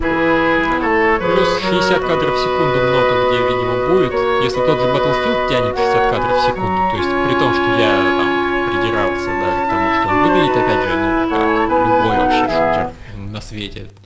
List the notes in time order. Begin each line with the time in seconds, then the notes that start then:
0.00 E3 E4 G#4 B4
0.80 A3 A4 C#5
1.19 F3 G#4 B4
1.60 F#3 F#4 A#4
2.01 B3 B4 D#5
4.09 A#3 C#5
4.52 B3 B4 D#5
5.72 A#3 C#5 F#5
6.13 B3 B4 G#5
6.54 F#3 C#5 A#5
6.94 C#4 F4 G#5
9.25 A5
9.66 E4 E5
10.06 D4 F#4 D5
10.27 C5
10.45 D#4 B4
10.85 E4 G#5
11.29 A3 C#5 F#5
11.47 G#5
11.57 A5
11.67 B3 B4 G#5
12.07 B2 D#4 F#5
12.29 A4
12.46 E3 B3 G#4 E5